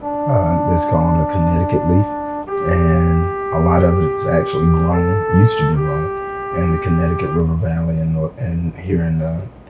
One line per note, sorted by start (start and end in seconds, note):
0.00 2.47 D4
2.47 4.92 G4
4.92 5.74 A4
5.76 7.40 G4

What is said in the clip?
Uh, it's called a Connecticut leaf, and a lot of it is actually grown, used to be grown, in the Connecticut River Valley and North, and here in uh,